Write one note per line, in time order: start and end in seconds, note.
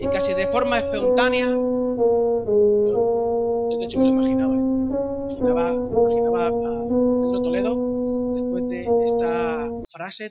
0.01 1.00 C#4
1.00 1.97 B3
1.97 2.45 A#3
2.45 2.94 G#3
2.94 3.92 A#3
3.95 4.90 C4
4.90 5.39 C#4
5.41 5.90 B3
5.91 6.89 A#3
6.89 8.85 B3
8.85 9.83 A#3